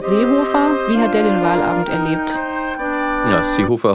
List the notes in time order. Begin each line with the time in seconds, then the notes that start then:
0.00 C4 G4 C5 D#5
0.92 D4 F4 F5
1.41 A#4
1.85 D#4 G5
2.34 C5
2.76 B3 D4 D5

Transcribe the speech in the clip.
Seehofer, wie hat der den Wahlabend erlebt? Ja, Seehofer